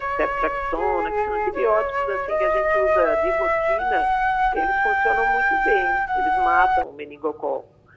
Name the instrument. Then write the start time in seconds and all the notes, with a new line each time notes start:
flute
0.00 C#5
0.76 G#4
1.53 C#5
2.28 D#5
3.04 E5
3.78 F#5
4.55 G5
6.07 F#5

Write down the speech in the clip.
ceftriaxona, que são antibióticos assim que a gente usa de rotina, eles funcionam muito bem, eles matam o meningococo.